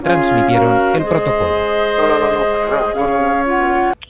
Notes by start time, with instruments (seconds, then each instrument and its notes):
0.00 bassoon C#4, clarinet F4, oboe G#4, flute F5
0.50 clarinet F#4, oboe A#4
0.97 bassoon G#3, clarinet G#4, oboe C5, flute D#5
2.92 bassoon C#4, oboe C#5, flute F5
3.45 clarinet F4, flute F#5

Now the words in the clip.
transmitieron el protocolo. No, no, no, no, para nada, no, no, no, no, no.